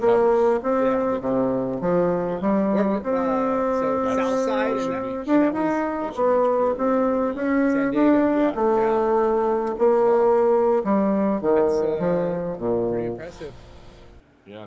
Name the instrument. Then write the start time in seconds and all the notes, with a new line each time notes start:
bassoon
0.00 A#3
0.62 C4
1.21 C3
1.80 F3
2.41 G3
3.03 C4
5.26 D4
5.53 D#4
6.15 B3
6.77 C4
7.34 C#4
7.93 D4
8.55 A3
9.78 A#3
10.84 G3
11.41 D#3
11.99 F3
12.58 A#2